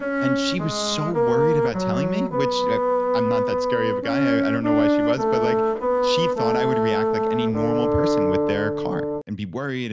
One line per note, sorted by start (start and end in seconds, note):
0.00 0.57 C#4
0.58 1.13 G#3
1.13 1.70 A#3
1.73 2.30 F#3
2.30 4.02 B3
4.02 4.59 C#4
4.62 5.17 D4
5.17 5.75 A3
5.80 6.35 B3
6.35 7.50 A3
7.52 9.22 D3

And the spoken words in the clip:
and she was so worried about telling me. Which uh, I'm not that scary of a guy. I, I don't know why she was, but like she thought I would react like any normal person with their car and be worried